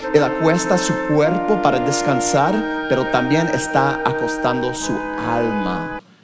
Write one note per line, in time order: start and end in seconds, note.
0.00 1.20 C4
0.00 1.21 D#4
0.00 1.18 A4
0.00 1.22 C5
1.18 2.42 D4
1.18 2.39 F4
1.18 4.78 A#4
1.18 2.38 F5
2.38 5.99 D#4
2.38 3.62 D#4
2.38 4.78 G5
3.62 4.79 D#3
4.79 5.99 G#3
4.79 5.99 B4
4.79 5.99 G#5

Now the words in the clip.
Él acuesta su cuerpo para descansar, pero también está acostando su alma